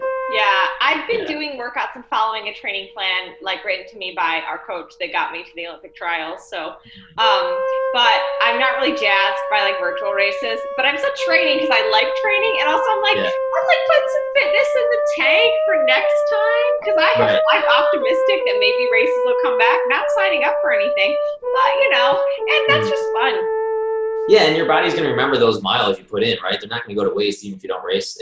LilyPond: \new Staff \with { instrumentName = "horn" } { \time 4/4 \tempo 4 = 75 c''4 ais'2.~ | ais'1~ | ais'4 c''4 cis''2~ | cis''2 c''2~ |
c''2 d''4 dis''4 | d''4 dis''4 d''8 c''8 b'4~ | b'4 d''4.~ d''16 b'16 cis''4 | a'1 | }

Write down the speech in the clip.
Yeah, I've been Yeah. doing workouts and following a training plan like written to me by our coach that got me to the Olympic trials. So, um, but I'm not really jazzed by like virtual races. But I'm still training because I like training, and also I'm like, Yeah. I'd like put some fitness in the tank for next time because I have, Right. I'm optimistic that maybe races will come back. Not signing up for anything, but you know, and that's Mhm. just fun. Yeah, and your body's going to remember those miles you put in, right? They're not going to go to waste even if you don't race.